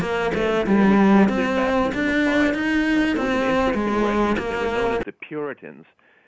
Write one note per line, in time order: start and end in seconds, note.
0.00 0.31 A#3
0.34 0.65 A3
0.66 1.28 G3
1.28 1.91 C4
1.94 2.53 D4
2.53 3.16 D#4
3.16 3.74 C4
3.74 4.36 G#3
4.38 5.00 A#3